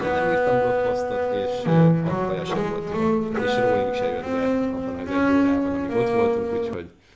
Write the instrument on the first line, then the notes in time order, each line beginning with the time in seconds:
double bass
0.00 B3
1.66 E3
2.09 F#3
2.54 G#3
2.93 A3
3.37 B3
4.22 C4
5.06 C#4
5.89 A#3